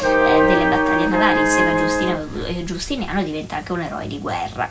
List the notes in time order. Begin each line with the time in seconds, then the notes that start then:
0.00 D#3 D#4 G4 C5
0.54 C#5
1.09 G#3 G#4 C5